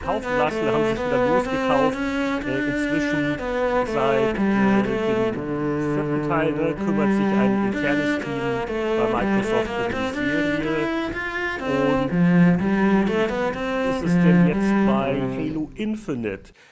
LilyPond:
\new Staff \with { instrumentName = "cello" } { \time 4/4 \tempo 4 = 124 c'8 b8 a4 b4 c'4 | cis'4 d'2 b4 | a4 g4 a4 d4~ | d2 g2 |
d'4 ais4 a4 g8 a8 | ais8 c'8 d'4 e'4 f'4 | c'4 f4 g4 a8 b8 | c'4 f4 g4 c4 | }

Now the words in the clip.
kaufen lassen, haben sich wieder losgekauft. Äh, inzwischen seit äh, dem vierten Teil ne, kümmert sich ein internes Team bei Microsoft um die Serie. Und wie ist es denn jetzt bei Halo Infinite?